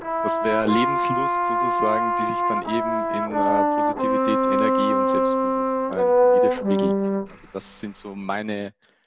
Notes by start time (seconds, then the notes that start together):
0.00 E4
0.67 F4
2.63 E4
3.30 D4
3.97 C4
5.94 B3
6.60 G3